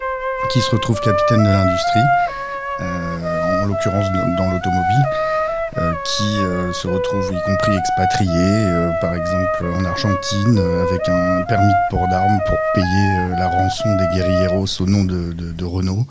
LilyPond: \new Staff \with { instrumentName = "flute" } { \time 4/4 \tempo 4 = 131 c''2 d''4 e''4 | f''4 cis''2 dis''4 | e''2 fis''4 dis''4 | e''8 dis''8 cis''2 b'4 |
dis''4 fis''4 e''2 | dis''4 cis''2 b'4 | dis''4 f''4 fis''4 dis''4 | gis''4 fis''4 e''4 dis''4 | }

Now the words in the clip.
qui se retrouve capitaine de l'industrie, euh, en l'occurrence dans, dans l'automobile, qui euh, se retrouve y compris expatrié, euh, par exemple en Argentine, euh, avec un permis de port d'armes pour payer euh, la rançon des guerrilleros au nom de, de, de Renault.